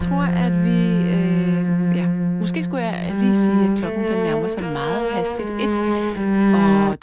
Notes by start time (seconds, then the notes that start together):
0.00 F3
3.08 G3
3.81 A3
4.61 A#3
5.38 G#3
6.16 G3